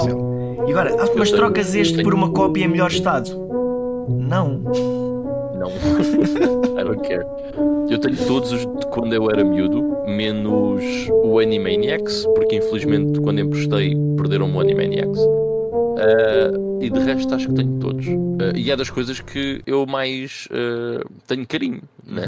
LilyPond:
\new Staff \with { instrumentName = "tuba" } { \time 4/4 \tempo 4 = 103 b,4 b8 ais8 gis8 fis8 e4 | dis8 e8 fis4 b4 b,4 | b4 cis'4 d'4 b4 | cis'4 d'4 b4 cis'4 |
d'4 cis'4 b4 a4 | gis4 a4 d2~ | d4 g4 a4 ais8 a8 | g4 c'4 c4 f4 | }